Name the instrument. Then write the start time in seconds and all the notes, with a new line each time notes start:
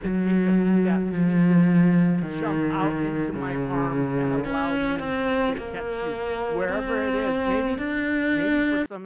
cello
0.03 F#3
1.11 F3
2.22 D#3
3.33 C#3
4.44 C#4
4.98 C4
5.57 A#3
6.68 C4
7.78 D4